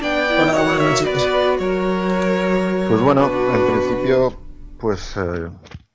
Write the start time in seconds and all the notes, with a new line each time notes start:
0.00 B3 D4 D5 G5
0.29 E4
0.50 A#3 F#4 C#5 F#5
0.78 E5
1.04 B3 B4 D5
1.58 F#3 A#4 C#5
3.14 B2 D4 F#4 B4